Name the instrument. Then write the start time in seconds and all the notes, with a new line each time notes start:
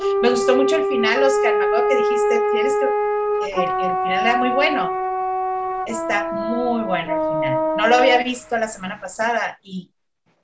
trombone
0.00 G4
1.14 G#4
3.55 F#4
5.88 E4
7.06 D#4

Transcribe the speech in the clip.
me gustó mucho el final, Oscar. Me acuerdo que dijiste, tienes que eh, el final era muy bueno. Está muy bueno el final. No lo había visto la semana pasada y